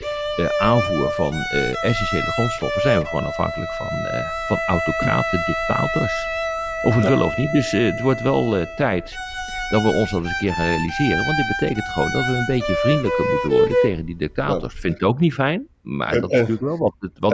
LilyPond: \new Staff \with { instrumentName = "violin" } { \time 4/4 \tempo 4 = 138 d''2. fis''4 | e''2 d''4 e''4~ | e''1~ | e''1~ |
e''1~ | e''4 fis''2~ fis''8 g''8 | a''4 g''2 fis''4~ | fis''4 d''4 b'4 a'8 b'8 | }